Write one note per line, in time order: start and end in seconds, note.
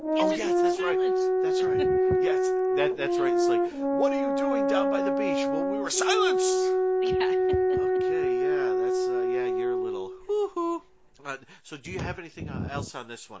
0.00 0.37 D#4
0.38 0.75 F4
0.75 2.97 F#4
2.98 3.71 F4
3.71 5.93 C#4
5.93 10.19 F#4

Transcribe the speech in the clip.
Oh yes, that's right. That's right. Yes, that that's right. It's like, what are you doing down by the beach? Well, we were silence. Yeah. Okay, yeah, that's uh, yeah, you're a little hoo-hoo. Uh, so, do you have anything uh, else on this one?